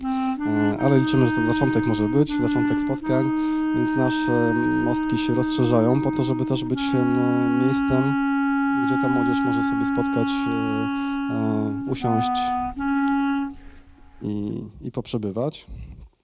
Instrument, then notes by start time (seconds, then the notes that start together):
clarinet
0.00 C4
0.36 D4
0.75 D#4
2.25 D4
3.00 D#4
6.72 C#4
11.98 B3
12.76 C#4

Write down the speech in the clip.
ale liczymy, że to zaczątek może być, zaczątek spotkań, więc nasze mostki się rozszerzają po to, żeby też być miejscem, gdzie ta młodzież może sobie spotkać, usiąść i, i poprzebywać.